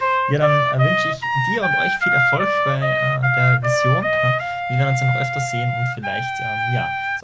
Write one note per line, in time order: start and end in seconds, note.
0.00 0.37 C5
0.40 0.78 D5
0.78 1.18 D#5
1.21 1.61 A#5
1.61 2.00 G5
2.00 2.38 F5
2.38 2.78 D5
2.81 3.21 D#5
3.21 3.61 F5
3.62 4.01 D5
4.01 4.39 D#5
4.39 5.99 F5
6.02 7.20 G5